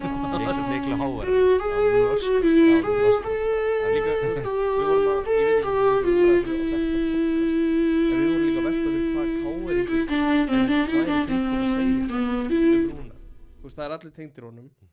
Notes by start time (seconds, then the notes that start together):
0.00 C#4
1.22 F#4
1.59 G#4
2.22 F#4
2.42 E4
2.82 G#4
3.23 A4
4.44 G4
5.26 A4
5.63 G4
6.03 F4
6.45 E4
9.67 F4
9.88 E4
10.08 D4
10.48 C4
10.68 D4
10.87 E4
11.06 D4
11.28 C4
12.09 B3
12.49 E4